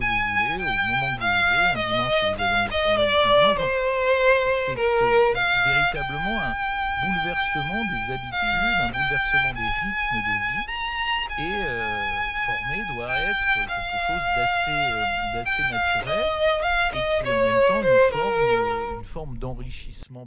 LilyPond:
\new Staff \with { instrumentName = "violin" } { \time 4/4 \tempo 4 = 101 gis''4 g''4 f''4 dis''4 | f''8 dis''8 d''4 c''2 | ais'4 f''4 g''2~ | g''2 f''4 g''4 |
gis''2 ais''4 gis''4~ | gis''2 g''4 f''4~ | f''2 g''8 f''8 dis''4 | f''8 dis''8 cis''4 c''8 ais'4. | }